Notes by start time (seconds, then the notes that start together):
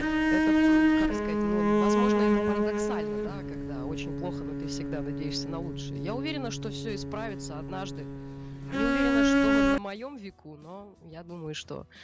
0.00 D#4
1.09 G#3
3.27 C#3
8.72 C#4